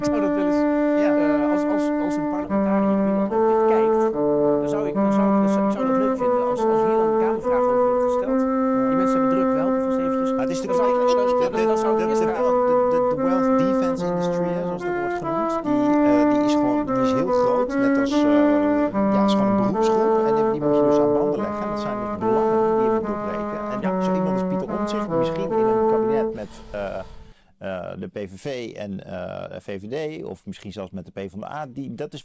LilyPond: \new Staff \with { instrumentName = "bassoon" } { \time 4/4 \tempo 4 = 73 d'2. g4 | a4 d4 g4 c'8 b8 | a4 b4 c'2~ | c'4 b4 a4 b4 |
c'4 f4 f'8 e'8 d'4~ | d'8 c'8 b8 cis'8 d'4 g4 | a4 d4 gis4 a4 | gis4 fis4 gis8 e8 a4 | }